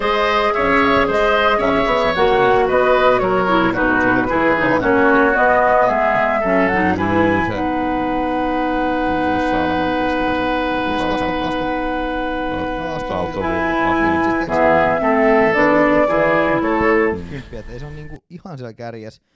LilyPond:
<<
  \new Staff \with { instrumentName = "flute" } { \time 4/4 \tempo 4 = 112 dis''4 e''4 dis''4 e''4 | fis''4 dis''4 cis''4 b'4~ | b'4 cis''4 dis''4 e''4~ | e''8 fis''8 gis''4 fis''2~ |
fis''1~ | fis''1~ | fis''4 gis''2 e''4~ | e''4 d''2 cis''4 | }
  \new Staff \with { instrumentName = "oboe" } { \time 4/4 c''4 cis''4 c''4 cis''4~ | cis''4 b'4 ais'4 fis'4 | gis'4 fis'2 gis'4 | a'4 b'2.~ |
b'1~ | b'1~ | b'2. gis'4 | a'2 gis'4 a'4 | }
  \new Staff \with { instrumentName = "clarinet" } { \time 4/4 gis'1 | fis'2~ fis'8 e'8 dis'4 | e'8 dis'8 cis'4 b2 | cis'8 dis'8 e'4 dis'2~ |
dis'1~ | dis'1~ | dis'4 e'2 b4 | c'4 d'4 e'2 | }
  \new Staff \with { instrumentName = "bassoon" } { \time 4/4 gis4 cis'4 gis4 cis'8 b8 | ais4 b4 fis4 b,4 | e4 ais4 b4 gis4 | fis4 e4 b2~ |
b1~ | b1~ | b4 e'2 e4 | a4 b4 e4 a4 | }
>>